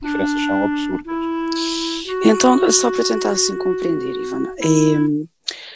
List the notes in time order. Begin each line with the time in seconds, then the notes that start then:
0.01 D4
1.04 E4
2.05 F#4
4.58 E4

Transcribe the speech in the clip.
diferenças são absurdas. Então, só para tentar assim compreender, Ivana, é,